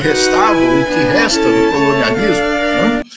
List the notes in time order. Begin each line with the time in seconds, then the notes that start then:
0.00 D#4 F#4 B4 F#5
0.45 E4 G#5
0.87 B3 D4
1.29 C#4 E4 A4 A5
1.73 A3 A4 C#5
2.13 D4 D5 F5
2.57 A#4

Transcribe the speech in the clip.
restava, o que resta do colonialismo, né?